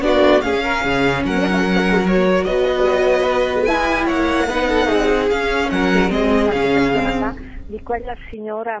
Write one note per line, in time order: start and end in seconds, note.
0.00 0.41 B3
0.00 0.42 D4
0.00 0.44 F#4
0.00 0.41 D5
0.41 2.04 C#4
0.41 0.84 C#4
0.41 0.63 G#4
0.41 1.22 F5
0.63 0.83 A#4
0.83 1.23 C#3
0.83 1.23 G#4
1.23 2.45 F#3
1.23 2.46 A#4
1.23 2.06 F#5
2.07 3.67 F#4
2.07 2.44 C#5
2.44 3.68 B3
2.44 4.05 B4
2.44 3.64 D#5
3.64 4.48 E4
3.64 4.09 E4
3.64 4.04 G#5
4.05 4.47 A#3
4.05 4.46 C#5
4.05 5.29 F#5
4.47 4.88 B3
4.47 5.29 D#4
4.47 4.68 B4
4.68 4.86 A4
4.86 5.31 C4
4.86 5.67 G#4
5.29 5.71 C#4
5.29 6.09 C#4
5.29 5.70 F5
5.70 6.10 F#3
5.70 6.12 A#4
5.70 6.10 F#5
6.09 6.50 G#3
6.09 6.49 C4
6.09 7.34 G#4
6.09 6.51 D#5
6.51 7.33 C#3
6.51 6.92 C#4
6.51 7.32 F5
6.92 7.33 C4